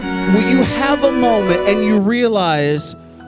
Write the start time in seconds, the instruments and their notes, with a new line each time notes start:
0.00 cello F#3, viola C#4, violin A#4 F#5
0.67 cello B3, viola D4, violin B4 D5
1.01 viola E4
1.37 viola F#4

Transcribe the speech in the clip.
where you have a moment and you realize,